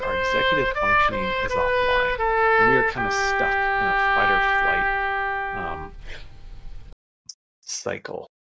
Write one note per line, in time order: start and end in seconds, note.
0.00 0.74 C5
0.74 1.11 D5
1.11 1.48 C5
1.49 2.18 B4
2.18 2.92 A4
2.95 5.92 G4